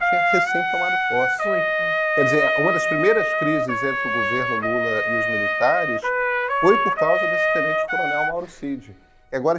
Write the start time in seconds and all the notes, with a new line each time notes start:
0.00 F5
0.46 F#5
1.38 D#5
3.68 C#5
4.62 D#5
6.02 B4
6.48 C#5
6.96 D#5
7.88 F#5